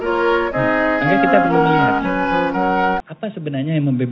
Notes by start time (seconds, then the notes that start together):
0.00 A#3 F4 A#4 C#5
0.51 C4 D#4 G#4 D#5
1.00 C#4 F5
1.24 C4
1.48 A#3 A#4 F#5
1.77 G#3
2.00 F#3 B4 G#5
2.30 F3
2.52 F#3 A#4 F#5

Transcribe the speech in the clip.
Maka kita perlu melihat ya. Apa sebenarnya yang